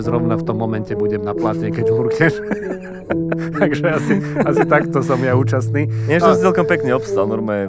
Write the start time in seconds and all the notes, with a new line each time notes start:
0.04 E3
0.45 F#3
0.91 G#3
1.34 E3
1.79 A3
2.20 G#3
2.61 F#3
3.10 E3
3.53 D3
4.42 E3
5.29 A2
6.19 A3
7.06 G3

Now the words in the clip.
že zrovna v tom momente budem na plate, keď žmúrkneš. Takže asi, asi takto som ja účastný. Nie, že si celkom pekne obstal, normálne.